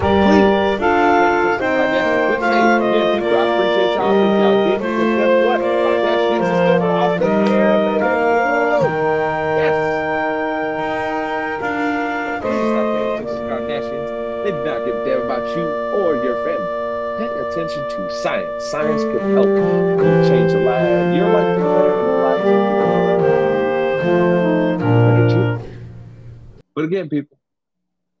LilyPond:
<<
  \new Staff \with { instrumentName = "clarinet" } { \time 4/4 \tempo 4 = 75 d''4 f''4 g''4 f''8 dis''8 | d''4 dis''4 c''4 d''4 | c''8 d''8 dis''4 f''4 g''4~ | g''2~ g''8 f''4 dis''8~ |
dis''8 d''2.~ d''8~ | d''1~ | d''4 c''2 d''4~ | d''4 c''2 ais'4 | }
  \new Staff \with { instrumentName = "saxophone" } { \time 4/4 ais'4 a'4 c''2 | ais'2 c''4. ais'8~ | ais'8 a'8 ais'2.~ | ais'2.~ ais'8 c''8~ |
c''8 ais'2.~ ais'8~ | ais'1~ | ais'2~ ais'8 a'4. | g'2 f'8 dis'8 d'4 | }
  \new Staff \with { instrumentName = "horn" } { \time 4/4 g'4 f'4 dis'4 f'4~ | f'4 g'4 f'2~ | f'4 dis'4. d'8 dis'4~ | dis'2~ dis'8 f'4.~ |
f'1~ | f'1 | g'2 f'4 d'8 c'8 | ais2 a4 f4 | }
  \new Staff \with { instrumentName = "double bass" } { \time 4/4 g4 d'4 c'8 ais8 a4 | ais4 g4 a4 ais4 | f4 g4 ais4 dis4~ | dis4. dis'4 d'4 a8~ |
a8 ais2.~ ais8~ | ais2.~ ais8 a8 | g8 f8 e4 f4 fis4 | g8 f8 dis4 f4 ais,4 | }
>>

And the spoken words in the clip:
please stop paying attention to Kardashians. Which, hey, again, people, I appreciate y'all. I think y'all did because guess what? Kardashians is going off the air, baby. Woo! Yes. So please stop paying attention to Kardashians. They do not give a damn about you or your family. Pay attention to science. Science can help change the life, your life for the better, and the lives of people around you for the better too. But again, people,